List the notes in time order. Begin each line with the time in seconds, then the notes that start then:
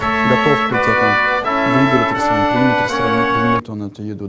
0.00 A3 A4 C#5 E5
0.70 B3 F#4 B4 D5
1.43 C#4 E4 A4 E5
2.14 D4 F#5
2.54 B4
2.87 A#3 C#4 C#5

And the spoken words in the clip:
готовку у тебя там выберет ресторан, примет ресторан, не примет он эту еду.